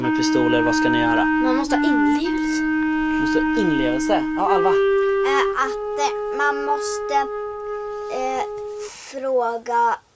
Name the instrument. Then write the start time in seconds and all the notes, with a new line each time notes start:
clarinet
0.00 D#4
1.66 D4
2.22 D#4
4.44 G4
5.56 G#4